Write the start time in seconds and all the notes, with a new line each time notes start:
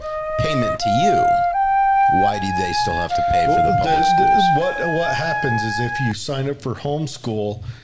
0.00 D#5
0.78 F5
1.53 G5
2.30 G#5
3.09 F5
3.84 G5
4.59 G#5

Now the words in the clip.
payment to you, why do they still have to pay for the Well, public the- the- schools? what what happens is if you sign up for homeschool,